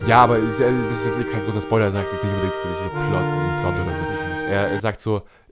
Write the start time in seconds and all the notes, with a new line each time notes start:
0.00 D#3 D#4 G4 A#4
1.92 G4 A#4 D#5
2.91 D3 F4 F5
3.86 D#3 D#4 G5
4.60 D4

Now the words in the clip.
ja, aber das ist jetzt kein großer Spoiler, er sagt jetzt nicht unbedingt für dieser Plot, diesen Plot nee, oder so. Er, er sagt so,